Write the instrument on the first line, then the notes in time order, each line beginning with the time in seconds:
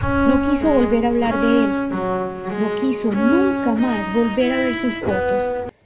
double bass
0.01 C#4
0.61 G#3
1.29 C#4
1.91 F#3
2.50 G#3
3.13 C#4
3.78 D#4
4.40 E4
5.08 B3